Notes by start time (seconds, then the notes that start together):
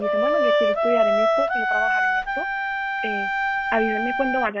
0.00 D5
0.74 E5
1.49 F#5
2.25 G5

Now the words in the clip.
dicen, bueno, yo quiero estudiar en esto, quiero trabajar en esto, eh, avísenme cuando vaya